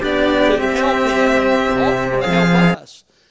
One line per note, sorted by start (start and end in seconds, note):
0.00 0.56 B3
0.00 0.56 D4
0.00 2.22 G4
0.00 0.59 D5
0.56 1.67 C4
0.56 2.75 C4
0.56 2.20 E5
1.69 2.25 C3
2.20 2.75 F3
2.20 2.75 G#4
2.20 2.75 F5